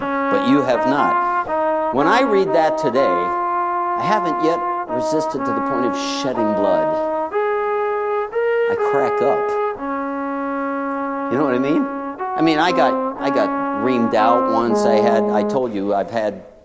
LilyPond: \new Staff \with { instrumentName = "trombone" } { \time 4/4 \tempo 4 = 123 cis'4. dis'8 f'4 dis'4 | cis'4 dis'4 f'2~ | f'2 dis'4 cis'4~ | cis'4 dis'2 gis'4~ |
gis'4 ais'4 gis'2 | cis'1~ | cis'4 fis'4 c'4 cis'4~ | cis'4 c'4 gis2 | }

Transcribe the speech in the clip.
But you have not. When I read that today, I haven't yet resisted to the point of shedding blood. I crack up. You know what I mean? I mean, I got I got reamed out once. I had I told you I've had